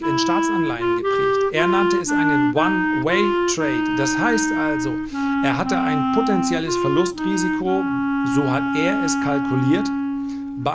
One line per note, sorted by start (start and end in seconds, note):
0.00 0.77 E4
0.78 1.01 F4
1.01 1.52 G4
1.54 2.05 F4
2.05 2.53 D4
2.53 3.04 D#4
3.06 3.56 F4
3.56 5.08 D#4
5.09 5.60 C#4
5.61 6.63 C4
6.63 7.13 F4
7.13 7.63 D#4
7.63 10.68 C#4